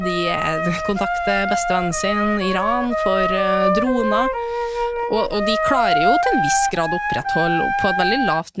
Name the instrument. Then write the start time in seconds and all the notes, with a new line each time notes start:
flute
0.00 D#5
0.94 F5
1.90 D#5
2.39 C#5
2.89 D#5
3.36 D5
3.85 C5
4.32 A#4
5.29 D#5
5.75 F5
6.22 G5
6.73 G#5
7.23 G5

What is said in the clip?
De kontakter bestevennen sin, Iran, for uh, droner. Og, og, de klarer jo til en viss grad å opprettholde på et veldig lavt